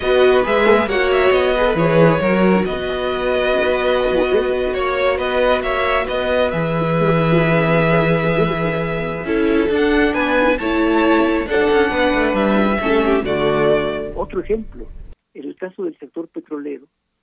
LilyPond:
<<
  \new Staff \with { instrumentName = "violin" } { \time 4/4 \tempo 4 = 136 dis''4 e''4 fis''8 e''8 dis''4 | cis''2 dis''2~ | dis''2~ dis''8. cis''4 dis''16~ | dis''8. e''4 dis''4 e''4~ e''16~ |
e''1~ | e''2 fis''4 gis''4 | a''2 fis''2 | e''2 d''2 | }
  \new Staff \with { instrumentName = "violin" } { \time 4/4 b'2 cis''4. b'8~ | b'4 ais'4 b'2~ | b'2~ b'8. cis''4 b'16~ | b'8. cis''4 b'2~ b'16~ |
b'1~ | b'4 a'2 b'4 | cis''2 a'4 b'4~ | b'4 a'8 g'8 fis'2 | }
  \new Staff \with { instrumentName = "viola" } { \time 4/4 fis'4 gis'4 fis'4. gis'16 a'16 | gis'4 fis'2.~ | fis'1~ | fis'2~ fis'8. gis'4~ gis'16~ |
gis'1~ | gis'4 e'4 d'2 | e'2 d'2~ | d'4 cis'4 a2 | }
  \new Staff \with { instrumentName = "cello" } { \time 4/4 b4 gis4 ais4 b4 | e4 fis4 b2~ | b2~ b8. ais4 b16~ | b8. ais4 b4 e4~ e16~ |
e1~ | e4 cis'4 d'4 b4 | a2 d'8 cis'8 b8 a8 | g4 a4 d2 | }
>>